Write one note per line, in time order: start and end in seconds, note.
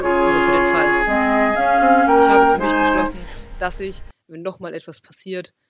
0.00 1.04 C#3
0.00 1.04 F4
0.00 2.07 G#4
0.00 1.03 C#5
1.05 1.55 G#3
1.05 1.53 C4
1.05 1.56 D#5
1.53 2.55 C#4
1.53 1.79 C#4
1.53 2.07 F5
1.79 2.05 C4
2.06 2.56 A#3
2.06 2.59 A#4
2.06 2.58 G5
2.56 3.07 G#3
2.56 3.10 D#4
2.56 3.10 C5
2.56 3.11 G#5